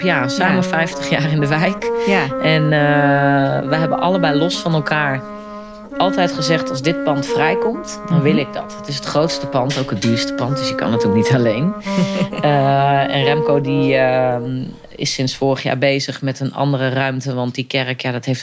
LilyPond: \new Staff \with { instrumentName = "bassoon" } { \time 4/4 \tempo 4 = 132 cis'4 fis4 cis4 gis4 | ais4 c'4 cis'2 | c'4 cis'4 gis2~ | gis4 cis'4 c'4 cis'4 |
ais4 gis2. | cis2 cis'4 c'4 | ais4 gis4 g4 gis4 | cis'4 ais4 dis2 | }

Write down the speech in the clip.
Ja, samen ja. 50 jaar in de wijk. Ja. En uh, we hebben allebei los van elkaar altijd gezegd: als dit pand vrijkomt, dan -hmm. wil ik dat. Het is het grootste pand, ook het duurste pand, dus je kan het ook niet alleen. uh, en Remco die uh, is sinds vorig jaar bezig met een andere ruimte, want die kerk, ja, dat heeft